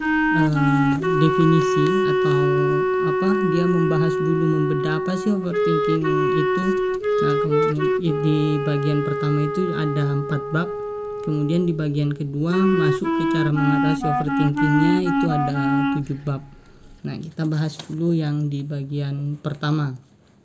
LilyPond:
\new Staff \with { instrumentName = "clarinet" } { \time 4/4 \tempo 4 = 120 dis'4 cis'4 fis'2~ | fis'1~ | fis'2. gis'4 | fis'2 gis'4 a'8 fis'8 |
gis'1~ | gis'1~ | gis'4 fis'4 e'4 cis'4 | b8 cis'8 d'4 cis'8 b8 cis'4 | }